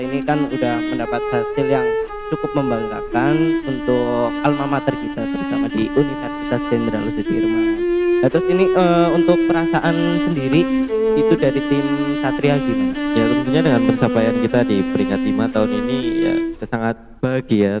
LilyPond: \new Staff \with { instrumentName = "viola" } { \time 4/4 \tempo 4 = 116 c'8 cis'8 dis'4 gis'4 a'4 | gis'2 e'4 d'4~ | d'2 cis'4 d'4~ | d'2 e'4 f'4 |
fis'4 e'2 d'4 | c'4 a4 d'2 | c'4 d'4 c'4 b4 | c'2 b4 e'4 | }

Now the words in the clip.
ini kan udah mendapat hasil yang cukup membanggakan untuk alma mater kita terutama di Universitas Jenderal Sudirman. Nah, terus ini eh, untuk perasaan sendiri itu dari tim Satria gimana? Ya tentunya dengan pencapaian kita di peringkat 5 tahun ini ya kita sangat bahagia